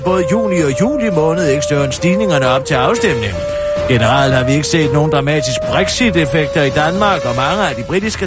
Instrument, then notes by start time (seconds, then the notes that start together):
horn
0.00 C5
0.69 D5
1.98 C5
2.63 A#4
3.32 D5
3.93 D#5
4.60 A#4
5.28 D#5
5.94 C#5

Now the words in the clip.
både juni og juli måned, ikke større end stigningerne op til afstemningen. Generelt har vi ikke set nogen dramatisk Brexit-effekter i Danmark, og mange af de britiske